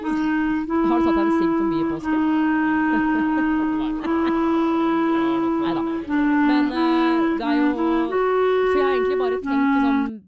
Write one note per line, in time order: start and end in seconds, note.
0.00 0.66 D#4
0.66 2.00 E4
2.00 4.02 D#4
4.02 6.05 E4
6.05 6.72 D4
6.72 7.39 E4
7.41 7.74 D4
7.74 8.07 E4
8.07 9.41 F#4
9.41 10.08 C#4